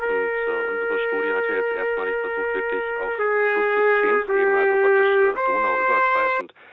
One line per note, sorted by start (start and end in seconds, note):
0.00 3.19 A#4
3.19 4.26 G#4
4.28 5.35 G4
5.36 6.41 C5